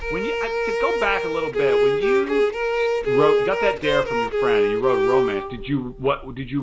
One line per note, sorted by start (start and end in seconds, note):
0.00 1.53 A#4
1.53 2.01 G#4
2.01 2.27 G4
2.28 2.52 G#4
2.52 3.03 A#4
3.04 3.51 G#4
3.51 3.76 A#4
3.82 4.05 C5
4.05 4.30 A#4
4.31 4.82 G#4
4.82 5.58 G4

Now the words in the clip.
when you I, to go back a little bit, when you wrote, you got that dare from your friend, and you wrote a romance. Did you what? Did you